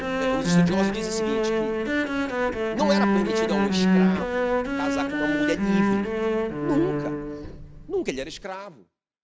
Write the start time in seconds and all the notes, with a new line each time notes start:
0.00 C4
0.44 F3
0.70 G3
0.93 A3
1.86 D4
2.07 C#4
2.29 B3
2.53 A3
2.79 G3
3.26 A3
3.49 G3
3.69 F#3
4.19 B3
4.65 C#4
5.10 D4
5.58 G3
6.04 A3
6.50 D3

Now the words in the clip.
eh, os estudiosos dizem o seguinte, que não era permitido a um escravo casar com uma mulher livre. Nunca. Nunca ele era escravo.